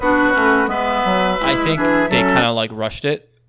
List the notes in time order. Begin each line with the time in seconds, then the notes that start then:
0.00 B3 D4 F#4 B4
0.32 A3 C#4
0.66 G#3 B3 B4 E5
1.04 F#3
1.40 G#3 E4
1.73 E3 D4 G#4
2.09 F#3 C#4 A4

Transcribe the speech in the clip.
I think we have a hit. I think they kind of like rushed it